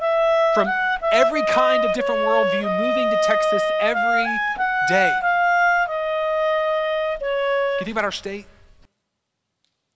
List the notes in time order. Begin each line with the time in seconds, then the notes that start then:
0.00 E5
0.65 F#5
1.01 E5
1.31 D#5
1.97 C#5
2.62 D#5
3.93 F5
4.24 G#5
4.57 F#5
5.22 F5
5.87 D#5
7.20 C#5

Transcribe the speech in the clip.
from every kind of different worldview moving to Texas every day. Can you think about our state?